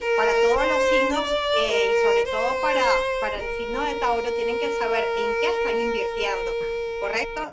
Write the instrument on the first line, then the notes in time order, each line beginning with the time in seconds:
violin
0.00 A#4
0.56 C5
1.13 D5
1.69 A#4
2.25 C5
3.39 A#4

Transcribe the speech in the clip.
para todos los signos eh, y sobre todo para, para el signo de Tauro tienen que saber en qué están invirtiendo, ¿correcto?